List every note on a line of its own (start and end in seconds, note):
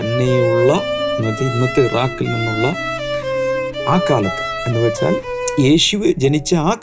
0.00 0.25 D5
0.25 0.73 C5
0.73 1.21 D5
1.21 2.21 E5
2.24 2.73 F5
2.73 2.98 E5
2.98 3.22 D5
3.22 3.72 C5
3.73 4.22 D5
4.22 4.72 E5
4.72 4.96 D5
4.96 5.21 C5
5.22 5.72 B4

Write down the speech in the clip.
തന്നെയുള്ള എന്ന് വെച്ചാൽ ഇന്നത്തെ ഇറാഖിൽ നിന്നുള്ള ആ കാലത്ത് എന്ന് വെച്ചാൽ യേശു ജനിച്ച ആ